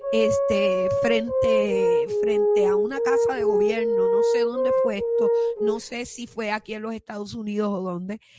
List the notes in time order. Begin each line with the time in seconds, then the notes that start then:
0.00 C#5
1.26 C5
1.67 A#4
2.06 G#4
2.93 A#4
3.34 G#4
3.73 A#4
4.53 C5
4.97 A#4
5.56 G#4